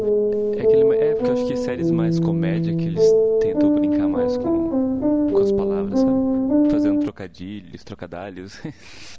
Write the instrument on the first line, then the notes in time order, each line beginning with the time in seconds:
tuba
0.00 G#3
0.61 A3
1.19 B3
1.77 E3
2.95 A3
3.54 D4
4.14 B3
4.44 E4
4.70 C4
5.01 D4
5.30 G3
5.92 C4
6.48 D4